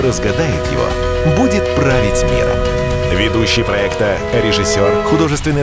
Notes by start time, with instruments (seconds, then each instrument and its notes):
0.00 cello B3, viola F#4, violin B4 D#5
3.04 cello A#3
4.15 cello G#3, viola G#4, violin E5